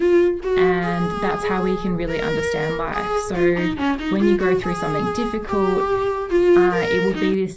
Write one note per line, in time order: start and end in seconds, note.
0.00 0.40 F4
0.42 0.82 F#4
0.82 2.08 G#4
2.08 2.92 A#4
2.92 3.34 G#4
3.35 3.55 F4
3.57 3.77 D#4
3.77 3.98 C#4
3.98 4.19 D#4
4.20 4.39 F4
4.39 4.60 F#4
4.62 5.46 G#4
5.48 6.29 G4
6.29 6.71 F4
6.72 7.14 A#4
7.14 7.34 D#4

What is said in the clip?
and that's how we can really understand life. So, when you go through something difficult, uh, it will be this